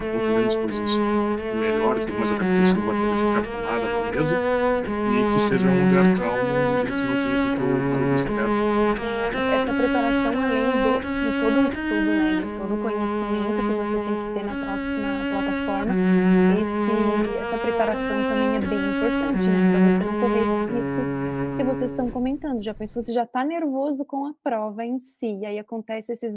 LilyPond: \new Staff \with { instrumentName = "cello" } { \time 4/4 \tempo 4 = 87 a4 gis4 a4 gis8 fis8 | gis4 ais4 b4 gis4 | fis4 b4 cis'4 cis4 | gis4 ais8 c'8 cis'4 c'4 |
cis'4 dis'4 gis2~ | gis4 cis'2 fis4 | gis4 ais4 c'4 cis'4 | fis4 gis4 cis2 | }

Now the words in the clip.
Quanto menos coisas melhor e tudo mais, até porque você não vai poder ficar com nada na mesa e que seja um lugar calmo e que não tenha tanto barulho externo, né? É, essa, essa preparação, além do, de todo o estudo, né, de todo o conhecimento que você tem que ter na, na plataforma, esse, essa preparação também é bem importante, né, para você não correr esses riscos que vocês estão comentando. Já pensou, você já está nervoso com a prova em si, e aí acontece esses